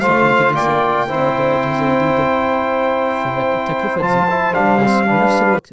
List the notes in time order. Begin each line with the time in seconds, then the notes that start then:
0.00 A3 F4 C5 F5
0.54 A#3 D5 G5
1.07 C4 E4 C5
4.00 F3 F4 A5
4.29 E4
4.53 G3 D4 F5
4.84 C4
5.06 D4 B4